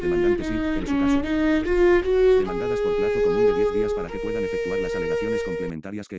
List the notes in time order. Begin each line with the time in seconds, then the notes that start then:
0.00 F4
0.39 D#4
0.87 C#4
1.23 D#4
1.64 F4
2.03 F#4
2.45 G#4
4.08 A#4